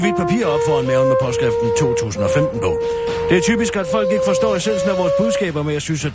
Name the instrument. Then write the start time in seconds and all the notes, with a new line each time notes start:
horn
0.00 F4
0.43 A#4
0.84 C5
1.25 A#4
2.14 C5
2.52 A#4
3.79 C5
4.61 C#5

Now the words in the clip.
hvidt papir op foran maven med påskriften 2015 på. Det er typisk, at folk ikke forstår essensen af vores budskaber, men jeg synes, at